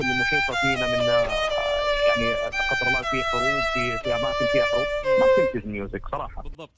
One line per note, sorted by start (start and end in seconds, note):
0.00 0.50 G5
0.52 0.75 F5
0.75 1.00 D#5
1.00 1.26 D5
1.29 1.49 D#5
1.49 2.50 D5
2.52 3.02 G5
3.02 4.03 E5
4.03 5.03 D5
5.03 5.53 C5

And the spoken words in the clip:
اللي محيطة فينا من يعني لا قدر الله في حروب في في أماكن فيها حروب. ما بتنتج music صراحة. بالضبط